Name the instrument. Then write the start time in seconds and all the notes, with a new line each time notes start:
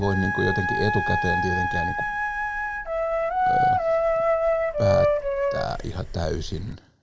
flute
0.00 G#5
2.85 E5
3.30 F#5
3.77 E5
4.73 D5
5.21 C#5